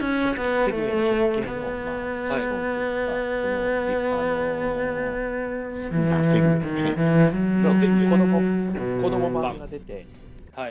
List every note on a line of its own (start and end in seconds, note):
0.00 0.36 C#4
0.36 0.70 B3
0.70 1.42 A3
1.46 5.91 B3
5.91 6.62 E3
6.63 6.97 D#3
6.97 7.32 E3
7.32 8.75 F#3
8.78 9.49 B2